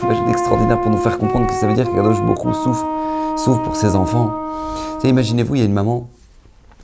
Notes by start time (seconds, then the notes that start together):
0.00 F4
1.18 F#4
1.78 F4
2.39 D#4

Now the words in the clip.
extraordinaire pour nous faire comprendre que ça veut dire qu'Akadosh beaucoup souffre, souffre pour ses enfants. Imaginez-vous, il y a une maman,